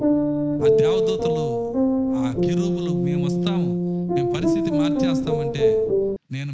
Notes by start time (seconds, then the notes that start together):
0.00 D4
0.59 A3
1.18 A#3
1.73 C4
2.36 F3
4.09 F4
4.42 E4
4.70 D4
4.95 C4
5.27 A#3
5.57 A3
5.88 G3